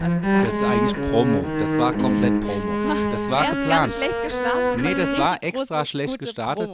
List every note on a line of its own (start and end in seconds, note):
0.00 0.22 F3
0.22 0.46 G3
0.46 0.94 G#3
0.96 1.43 C#3
1.43 1.91 D#3
1.94 2.42 G#2
2.42 3.35 G#3
3.35 3.83 C#4
3.85 4.30 A#3
4.30 4.78 B3
4.80 5.26 C#4